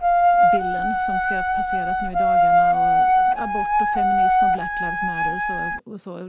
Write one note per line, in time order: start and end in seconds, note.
0.00 0.58 F5
0.58 2.11 F#5
2.12 2.72 F5
2.72 3.34 F#5
3.35 3.94 G#5
3.94 4.56 F#5
4.56 5.79 G#5